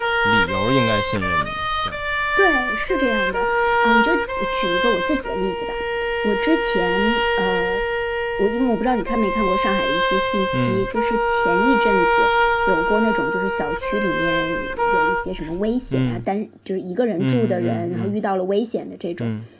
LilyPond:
\new Staff \with { instrumentName = "oboe" } { \time 4/4 \tempo 4 = 126 ais'4 c''4. d''8 dis''4 | d''2 c''4 ais'4~ | ais'4 c''2 ais'4~ | ais'1~ |
ais'2. c''4~ | c''2. ais'4~ | ais'1~ | ais'4 c''2 ais'4 | }